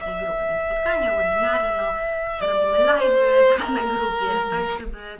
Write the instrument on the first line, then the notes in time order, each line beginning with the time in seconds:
violin
0.00 E5
2.40 D5
2.99 C5
3.59 A#4